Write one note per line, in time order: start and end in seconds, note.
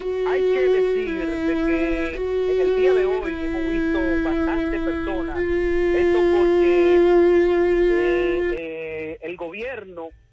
0.00 1.06 F#4
1.06 2.13 E4
2.14 3.21 F#4
3.22 5.34 E4
5.34 8.56 F4